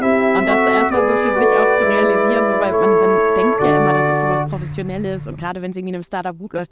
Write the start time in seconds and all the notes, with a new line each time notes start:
0.00 C4 E4 G4 E5
0.47 F#4 A4
0.90 B3 G#4 B4 D5
1.35 A3 F#4
1.81 G#3 E4
2.68 A3 A4 C#5
3.58 D3 F#4 D5